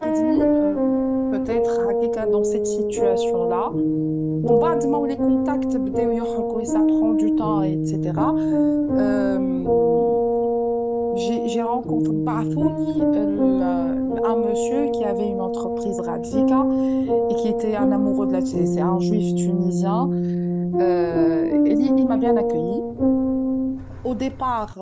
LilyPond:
\new Staff \with { instrumentName = "tuba" } { \time 4/4 \tempo 4 = 81 dis'8 d'8 c'4 ais4 gis4 | ais4 dis4 ais4 c'4 | ais4 dis'4 dis4 dis'8 d'8 | c'4 ais2. |
dis4 dis'8 d'8 c'4 ais4~ | ais2 c'4 ais4 | c'4 f2. | f'8 e'8 d'8 c'8 ais4 c'4 | }